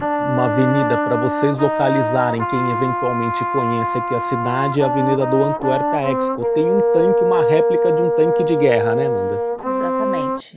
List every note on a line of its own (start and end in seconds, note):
0.00 1.57 D4
1.57 2.37 D#4
2.39 4.79 F4
4.79 5.19 D4
5.20 5.60 D#4
5.62 6.01 D4
6.01 6.38 C4
6.38 9.58 A#3
9.62 10.40 C4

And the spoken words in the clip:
uma avenida para vocês localizarem, quem eventualmente conhece aqui a cidade, é a Avenida do Antuérpia Expo. Tem um tanque, uma réplica de um tanque de guerra, né, Amanda? Exatamente.